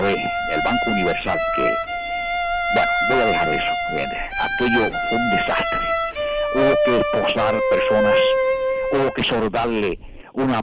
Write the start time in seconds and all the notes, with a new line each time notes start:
0.00 F5
1.26 E5
1.86 F5
4.29 G5
4.92 F5
5.50 E5
6.14 D5
7.36 C5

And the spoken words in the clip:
vez del Banco Universal, que, bueno, voy a dejar eso, aquello fue un desastre. Hubo que esposar personas, hubo que soldarle una